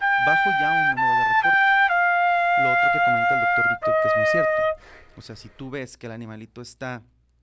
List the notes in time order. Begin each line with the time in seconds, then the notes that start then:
0.00 G5
0.96 A5
1.43 G5
1.89 F5
3.82 D#5